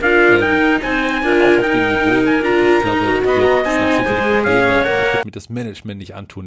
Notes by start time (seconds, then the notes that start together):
0.00 D4 F4 A#4 F5
0.39 D#4 G5
0.81 C4 C5 G#5
1.22 D4 F4 A#4
1.60 D#4 G5
2.25 G#5
2.41 D4 F4 A#5
2.83 D#4
3.04 F#4
3.23 B3 D#5 B5
3.42 A#5
3.64 C4 D#4 G#5
4.02 G#3 G#4 C5
4.43 C#4 C#5 F5
4.84 A#3 A#4 F#5